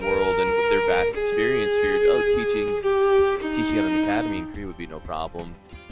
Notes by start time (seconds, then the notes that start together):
0.00 A#4
1.14 G#4
2.82 G4
3.41 D#4